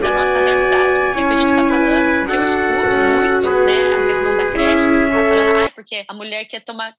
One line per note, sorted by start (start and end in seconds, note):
0.00 1.14 B3
0.00 1.13 F#4
0.00 1.14 D5
0.00 2.27 G#5
1.14 2.26 C#4
1.14 2.25 E4
1.14 1.69 C#5
1.69 2.26 B4
2.25 2.83 D4
2.25 4.52 F#4
2.25 3.42 A4
2.25 3.40 F#5
2.86 3.43 C#4
3.43 3.98 B3
3.43 5.10 G#4
3.43 4.56 B4
3.98 4.53 G#3
4.53 5.67 C#4
4.53 5.10 E4
4.53 5.67 E5
5.10 5.67 A4
5.10 5.67 C#5